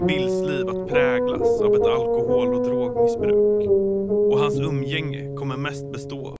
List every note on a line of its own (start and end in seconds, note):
0.00 0.89 F#3
0.91 1.36 B3
1.40 1.57 A#3
1.57 1.80 G#3
1.80 2.26 A#3
2.27 2.95 B3
2.95 3.18 A#3
3.19 3.65 G#3
3.65 4.08 G3
4.08 4.53 G#3
4.53 6.35 C#3